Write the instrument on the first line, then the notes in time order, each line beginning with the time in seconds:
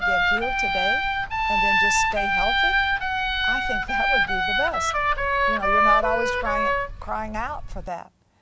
oboe
0.00 F5
0.40 G5
1.30 A5
2.16 G5
3.00 F#5
3.88 G5
4.27 F#5
4.72 E5
4.93 D5
5.16 C#5
5.62 D5
6.02 B4
6.44 C#5